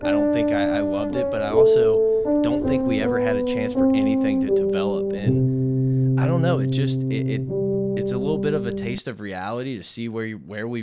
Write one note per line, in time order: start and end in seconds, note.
0.02 1.12 D4
1.12 1.49 C#4
1.51 2.25 A3
2.25 2.62 D4
2.64 3.01 C4
3.02 3.74 B3
3.74 4.47 C4
4.47 5.22 G3
5.25 7.49 C3
7.49 8.98 G3